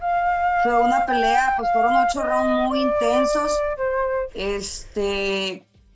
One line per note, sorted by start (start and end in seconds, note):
0.00 1.07 F5
1.07 1.60 G5
1.61 2.14 F5
2.15 2.69 D#5
2.70 3.76 D5
3.76 4.30 C5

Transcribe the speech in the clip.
Fue una pelea, pues fueron ocho rounds muy intensos. Este,